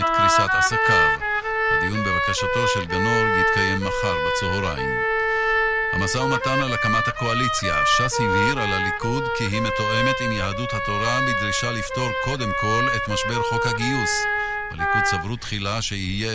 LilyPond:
\new Staff \with { instrumentName = "oboe" } { \time 4/4 \tempo 4 = 126 e'4 fis'8 a'4 gis'8 a'4 | cis''4 b'4 a'2 | b'2 a'2~ | a'4 ais'8 c''8 d''4 dis''4 |
d''4 ais'4 gis'4 ais'4 | c''2 cis''2~ | cis''4 c''4 cis''4. c''8 | ais'4 gis'2 g'4 | }